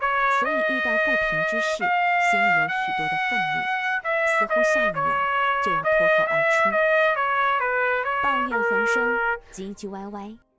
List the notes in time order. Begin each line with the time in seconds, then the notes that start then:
0.00 C#5
0.44 D#5
1.80 F5
2.68 F#5
4.03 E5
4.49 D#5
4.94 C#5
5.83 D#5
6.27 E5
6.71 D#5
7.15 C#5
7.60 B4
8.04 C#5
8.51 A#4